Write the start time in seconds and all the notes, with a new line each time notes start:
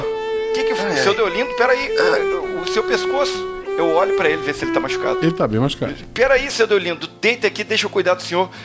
0.00 A4
1.25 B4
1.87 A4
2.16 G4
2.43 F#4
3.65 G4
4.61 E4
4.87 F#4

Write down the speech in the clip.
O que que foi? Ai, o seu. Deolindo? Peraí, o seu pescoço. Eu olho pra ele, ver se ele tá machucado. Ele tá bem machucado. Peraí, seu Deolindo, deita aqui, deixa eu cuidar do senhor.